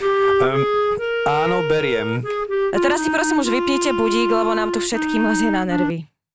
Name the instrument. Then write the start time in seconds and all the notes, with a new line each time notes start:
clarinet
0.00 G4
0.50 G#4
0.97 A#4
2.22 G#4
2.48 G4
2.72 F4
2.95 D#4
3.43 F4
4.91 D#4
5.66 D4